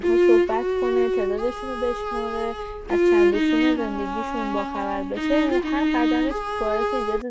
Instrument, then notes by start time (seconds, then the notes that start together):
viola
0.02 F4
0.47 F#4
1.37 G#4
2.89 F4
3.33 D#4
3.76 C#4
5.16 D#4
5.50 F4
5.63 D#4
6.30 G#4